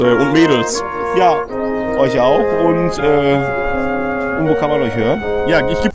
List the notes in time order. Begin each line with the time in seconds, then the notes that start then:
0.00 A#3 C#4 F4 A#4
0.33 D#4 C5
0.72 F4 A#4 C#5
1.47 C4 D#4 G#4 D#5
1.84 A#4
2.21 G#3 G#4 C5
2.96 C#4 C#5 F5
3.71 C4
4.43 A#3 A#4 F#5
5.20 G#3 D#4 C5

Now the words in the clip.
äh, und Mädels. Ja, euch auch. Und, äh, und wo kann man euch hören? Ja, ich gebe